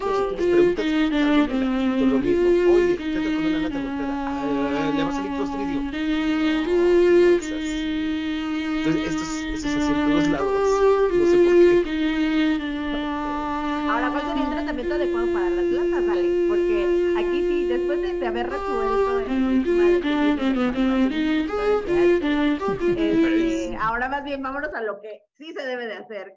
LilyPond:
\new Staff \with { instrumentName = "viola" } { \time 4/4 \tempo 4 = 81 g'8 f'8 dis'8 d'8 c'4 f'4 | dis'4 cis'2. | dis'4 f'4 dis'2~ | dis'4 d'4 g'4 f'4 |
dis'4 d'2. | f'1~ | f'4 g'4 c'8 f'8 d'8 c'16 b16 | c'8 dis'8 gis'8 f'8 d'8 g'16 f'16 e'4 | }